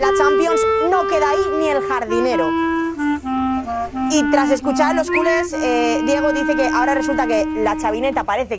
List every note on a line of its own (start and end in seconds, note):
0.01 0.46 G4
0.46 0.89 A4
0.89 2.04 G4
2.07 2.29 F4
2.29 2.95 E4
2.95 3.17 D4
3.22 3.64 C4
3.64 3.87 A#3
3.92 4.13 C4
4.13 4.59 D4
4.59 5.04 C4
5.04 5.49 F4
5.49 8.23 D#4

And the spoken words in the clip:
la Champions, no queda ahí ni el jardinero. Y tras escuchar los culés, eh, Diego dice que ahora resulta que la chavineta parece